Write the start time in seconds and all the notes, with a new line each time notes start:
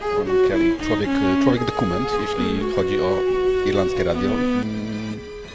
0.00 G#4
0.26 F#4
0.52 E4
0.80 D#4
1.03 C#4
1.56 G#4
2.60 F#4
4.14 B3